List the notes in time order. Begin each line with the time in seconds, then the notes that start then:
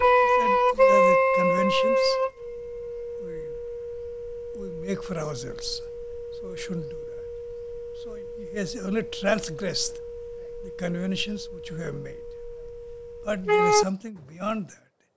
0.00 B4
0.77 C5
2.31 A#4
13.46 G#4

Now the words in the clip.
she said, these are the conventions we, we make for ourselves. So we shouldn't do that. So he has only transgressed the conventions which we have made. But there is something beyond that;